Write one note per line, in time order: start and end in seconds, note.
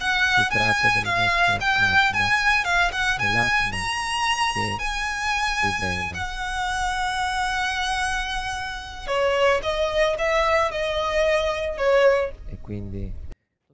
0.00 0.50 F#5
0.50 1.04 G#5
1.04 1.58 F5
1.60 2.13 G5
2.13 2.64 G#5
2.64 2.91 F5
2.92 3.19 F#5
3.19 3.72 G#5
3.72 4.78 A#5
4.78 6.12 G#5
6.13 9.07 F#5
9.07 9.60 C#5
9.62 10.16 D#5
10.18 10.71 E5
10.71 11.77 D#5
11.77 12.31 C#5